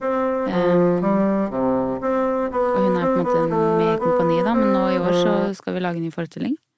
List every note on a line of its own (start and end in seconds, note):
0.00 0.50 C4
0.51 1.01 F3
1.01 1.50 G3
1.50 2.00 C3
2.00 2.50 C4
2.51 3.00 B3
3.00 3.22 C4
3.22 3.47 B3
3.49 3.98 A3
3.98 4.48 B3
4.52 5.01 C4
5.01 5.48 F3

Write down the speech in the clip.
Ehm, og hun er på en måte med i kompaniet, da, men nå i år så skal vi lage en ny forestilling.